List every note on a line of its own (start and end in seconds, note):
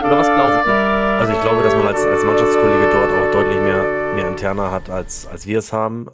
0.00 0.64 D4
0.00 0.63 A4
0.00 1.29 D5
0.00 0.64 F5
0.63 1.26 G3
0.63 1.26 A#4
0.63 1.90 E5
1.26 1.89 A3
1.26 1.58 A4
1.26 1.91 C#5
1.58 1.90 G4
1.90 4.45 D3
1.90 4.44 F#4
1.90 4.44 A4
1.90 4.43 D5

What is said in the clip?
Oder was glaubt Also- ihr? Also ich glaube, dass man als, als Mannschaftskollege dort auch deutlich mehr, mehr Interna hat, als, als wir es haben.